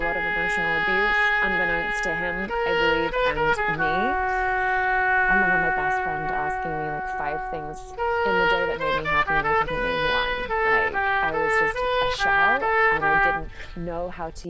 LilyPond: \new Staff \with { instrumentName = "oboe" } { \time 4/4 \tempo 4 = 143 gis'1~ | gis'2 ais'4. b'8 | ais'8 gis'8 fis'2.~ | fis'1~ |
fis'2. ais'4~ | ais'4 c''8 d''8 g'8 a'8 b'4~ | b'4 a'4 g'4 a'4 | b'4 g'4 a'4 g'4 | }